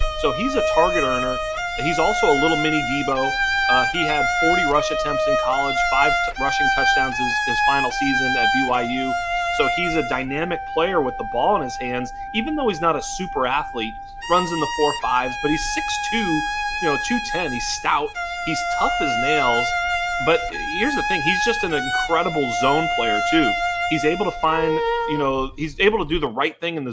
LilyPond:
\new Staff \with { instrumentName = "violin" } { \time 4/4 \tempo 4 = 76 dis''2 f''2 | g''4 f''4 dis''4 f''4 | g''4 gis''4 g''4 f''4~ | f''4 g''2.~ |
g''2 ais''4 gis''4~ | gis''2. f''4~ | f''2 gis''4. fis''8 | f''2. ais'4 | }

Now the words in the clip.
so he's a target earner. He's also a little mini Deebo. Uh, he had 40 rush attempts in college, five t- rushing touchdowns his, his final season at BYU. So he's a dynamic player with the ball in his hands, even though he's not a super athlete, runs in the four fives, but he's 6'2, you know, 210. He's stout. He's tough as nails. But here's the thing: he's just an incredible zone player too. He's able to find, you know, he's able to do the right thing in the